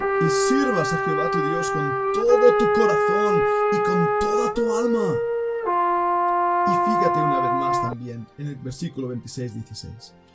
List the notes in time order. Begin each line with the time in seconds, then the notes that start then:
0.00 G4
2.28 G#4
4.54 A#4
5.66 F4